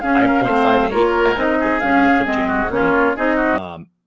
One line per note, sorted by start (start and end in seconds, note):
0.00 0.45 C#4
0.00 0.46 C#4
0.00 0.25 G#4
0.00 0.89 F5
0.26 0.44 A#4
0.44 0.91 A3
0.44 0.90 C4
0.44 0.88 C5
0.89 1.36 A#3
0.89 1.36 F4
0.89 1.57 A#4
0.89 1.34 C#5
1.36 1.81 C4
1.36 1.81 D#4
1.36 1.79 D#5
1.60 2.47 G#4
1.79 2.23 C#4
1.79 2.26 C#4
1.79 2.24 F5
2.23 2.70 G#3
2.23 2.67 C4
2.23 2.70 D#5
2.47 2.70 F#4
2.70 3.15 A#3
2.70 3.15 C#4
2.70 3.16 F4
2.70 3.16 C#5
3.15 3.58 C4
3.15 3.58 D#4
3.15 3.36 G#4
3.15 3.58 D#5
3.36 3.58 F#4